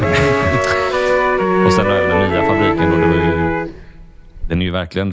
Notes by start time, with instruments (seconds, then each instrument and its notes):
0.00 cello C#4, viola G#4, flute C#5, trumpet E5
0.47 cello A#3, viola F#4
0.91 cello B3, flute B4, trumpet D5
1.37 cello F#3, flute A#4, trumpet C#5
1.82 cello B3, flute B4, trumpet D5
2.09 flute A4
2.30 cello C#3, viola E4, trumpet E5
2.53 cello D3
2.74 cello E3, flute G#4, trumpet B4